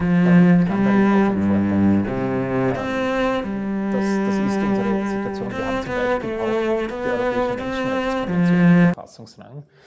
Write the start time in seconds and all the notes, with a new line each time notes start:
0.00 F3
0.69 G3
1.35 G2
2.07 C3
2.75 C4
3.43 G3
5.51 C4
5.86 B3
6.20 A3
6.89 B3
7.58 C4
8.27 F3